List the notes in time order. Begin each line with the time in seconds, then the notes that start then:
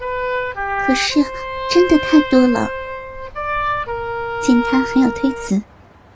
0.00 B4
0.55 G4
1.09 C5
3.35 D5
3.86 A#4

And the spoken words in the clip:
可是，真的太多了。见他还要推辞，